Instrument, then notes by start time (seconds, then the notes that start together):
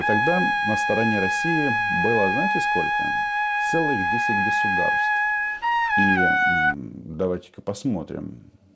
trumpet
0.00 G#5
5.61 A#5
5.89 G#5
6.16 F#5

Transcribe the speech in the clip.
И тогда на стороне России было, знаете сколько? Целых 10 государств. И давайте-ка посмотрим,